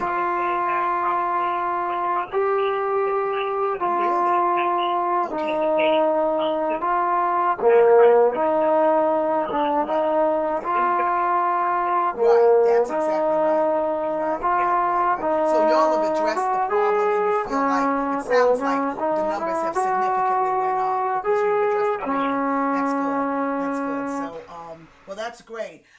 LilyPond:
\new Staff \with { instrumentName = "trombone" } { \time 4/4 \tempo 4 = 79 f'2. g'4~ | g'4 f'2 dis'4~ | dis'4 f'4 ais4 dis'4~ | dis'8 d'8 dis'4 f'2 |
ais4 dis'2 f'4 | dis'4. fis'8 gis'4 cis'4 | b8 cis'8 dis'8 e'8 fis'2 | gis'4 cis'2. | }